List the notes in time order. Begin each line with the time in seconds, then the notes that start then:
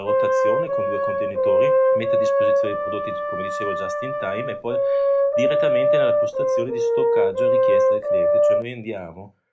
0.05 C5
0.66 C#5
1.35 C5
2.01 C#5
2.63 D5
4.67 C#5
5.32 D5
6.33 C5
6.68 A#4
7.34 C5
8.02 D5